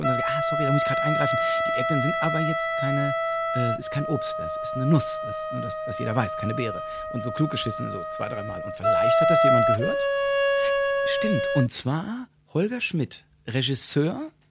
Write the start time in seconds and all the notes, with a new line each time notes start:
0.03 E5
3.78 D#5
8.82 E5
9.78 C#5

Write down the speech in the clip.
Und dann sag ich, ah, sorry, da muss ich gerade eingreifen. Die Erdbeeren sind aber jetzt keine, äh, ist kein Obst, das ist eine Nuss, das, nur dass das jeder weiß, keine Beere. Und so klug geschissen, so zwei, dreimal. Und vielleicht hat das jemand gehört. Stimmt, und zwar Holger Schmidt, Regisseur,